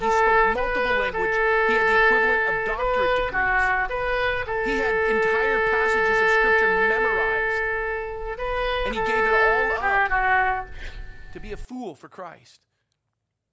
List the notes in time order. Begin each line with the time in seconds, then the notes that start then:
0.00 A4
0.56 B4
1.13 A4
2.78 B4
3.32 F#4
3.89 B4
4.46 A4
8.37 B4
8.95 A4
9.81 G4
10.09 F#4